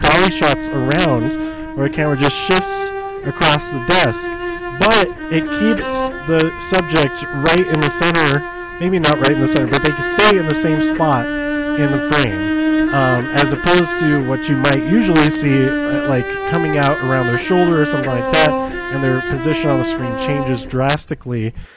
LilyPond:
\new Staff \with { instrumentName = "cello" } { \time 4/4 \tempo 4 = 93 dis'2. g'4~ | g'4 f'2. | dis'8 d'8 c'8 f'2~ f'8~ | f'2 dis'4 f'4 |
dis'4 d'2 dis'4 | f'8 dis'8 f'4 dis'2 | d'4 g'4 f'4 dis'8 d'8 | c'4 f'4 e'4 c'4 | }